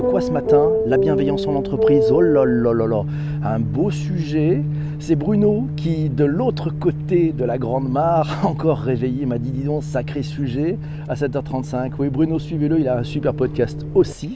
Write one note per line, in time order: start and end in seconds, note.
0.00 0.44 B3
0.45 0.89 A3
0.89 1.76 G3
1.76 2.62 A3
2.62 14.09 D3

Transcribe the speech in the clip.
quoi ce matin? La bienveillance en entreprise. Oh là là là là Un beau sujet. C'est Bruno qui, de l'autre côté de la Grande Mare, encore réveillé, m'a dit dis donc, sacré sujet à 7h35. Oui, Bruno, suivez-le, il a un super podcast aussi,